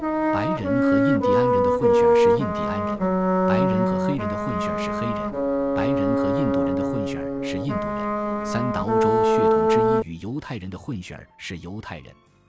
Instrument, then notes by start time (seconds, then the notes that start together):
bassoon
0.00 D#4
0.63 C#4
1.19 B3
1.80 A#3
2.38 G#3
2.98 F#3
4.17 G#3
5.30 C#3
7.67 G#3
8.86 A3